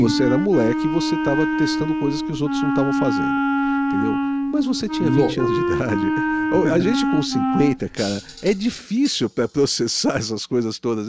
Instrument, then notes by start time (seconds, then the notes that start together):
clarinet
0.00 D4
0.49 D#4
2.41 C#4
4.84 D#4
5.35 F4
5.83 D#4
6.79 C#4
7.27 C4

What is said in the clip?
você era moleque e você estava testando coisas que os outros não estavam fazendo. Entendeu? Mas você tinha 20 Louco. anos de idade. A gente com 50, cara, é difícil para processar essas coisas todas.